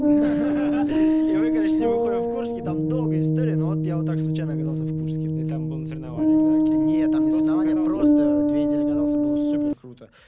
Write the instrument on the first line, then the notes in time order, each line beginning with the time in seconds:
tuba
0.00 D4
0.90 D#4
1.80 A#3
2.64 D#3
6.16 D#4
7.99 D4